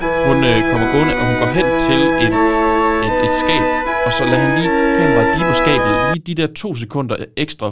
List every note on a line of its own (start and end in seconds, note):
0.00 0.77 E3
0.00 1.15 E4
0.00 2.31 B4
0.00 0.76 G#5
0.76 1.56 B2
0.76 1.53 F#5
1.17 1.54 D#4
1.53 2.31 E3
1.53 3.06 E4
1.53 2.30 G#5
2.31 3.06 A3
2.31 3.07 C#5
2.31 3.85 A5
3.06 3.83 B3
3.06 3.83 D#4
3.06 4.59 B4
3.84 4.22 E4
3.84 6.14 E4
3.84 4.62 G#5
4.25 4.63 D#4
4.59 5.37 C#4
4.59 5.36 A#4
4.59 5.39 A5
5.37 6.13 B3
5.37 5.76 E5
5.37 6.14 G#5
5.77 6.14 D#5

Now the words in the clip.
hun øh, kommer gående, og hun går hen til en, et, et skab, og så lader han lige kameraet blive på skabet, lige de der to sekunder ekstra,